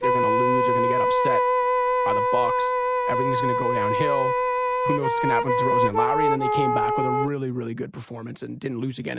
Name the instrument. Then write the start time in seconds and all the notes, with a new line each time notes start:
saxophone
0.01 B4
5.00 A#4
5.45 B4
5.93 A4
6.37 G#4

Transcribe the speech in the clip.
They're going to lose. They're going to get upset by the Bucks. Everything's going to go downhill. Who knows what's going to happen with DeRozan and Lowry? And then they came back with a really, really good performance and didn't lose again